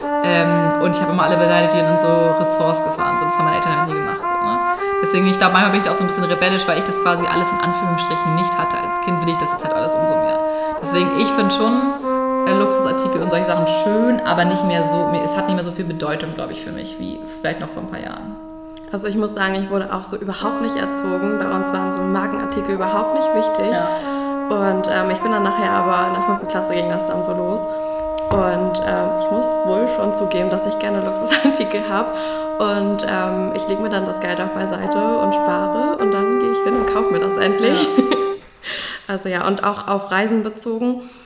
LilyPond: \new Staff \with { instrumentName = "trombone" } { \time 4/4 \tempo 4 = 50 d'4 dis'4. f'8. g'16 f'8 | g'2 f'2 | dis'4 cis'4 c'4 dis'4 | d'4 dis'2.~ |
dis'4 cis'2 dis'4 | cis'8 dis'8 f'4 dis'2~ | dis'1~ | dis'4 d'4 g'2 | }